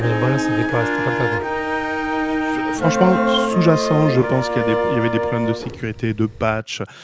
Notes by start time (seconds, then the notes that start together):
0.00 C4 D#4 G#4 G#5
0.68 D4 F4 A#4
1.41 D#4 G5
2.77 A3 C4 C5 F5
3.49 F4 D#5
4.18 A#3 A#4 D5